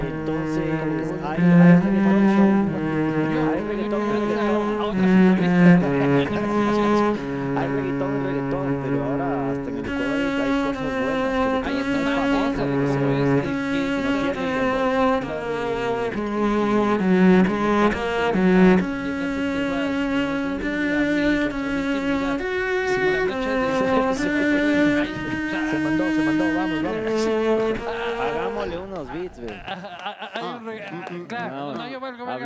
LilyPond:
\new Staff \with { instrumentName = "cello" } { \time 4/4 \tempo 4 = 67 dis4. f8 g4 dis4 | gis4. fis8 f8 cis8 gis4 | cis2. cis'4 | c'4 cis'4 cis4 cis'4 |
c'4 ais4 gis4 fis8 gis8 | ais8 fis8 cis'2 d'4 | cis'4 fis'4 c'4 d'4 | dis'2 a4 ais4 | }